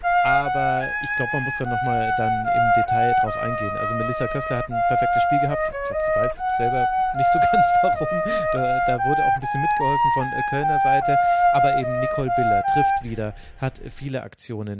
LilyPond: \new Staff \with { instrumentName = "flute" } { \time 4/4 \tempo 4 = 147 f''4 fis''4 gis''2 | fis''2 f''4 fis''4 | dis''2.~ dis''8 f''8~ | f''4. dis''8 cis''8 dis''4 fis''8~ |
fis''4. f''2 dis''8~ | dis''4 f''4 g''4 gis''4 | ais''4 gis''4 g''4 f''4~ | f''4 dis''4 f''4 g''4 | }